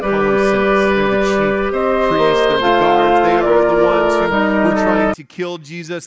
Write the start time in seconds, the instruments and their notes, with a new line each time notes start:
0.00 bassoon G3, clarinet G4, oboe B4, flute D5
1.71 bassoon C4, oboe C5, flute D#5
2.17 bassoon A#3
2.59 bassoon A3, clarinet F4, flute F5
3.41 bassoon A#3, oboe A#4, flute D5
3.87 bassoon A3
4.29 bassoon G3, clarinet D#4, flute D#5
4.74 oboe A4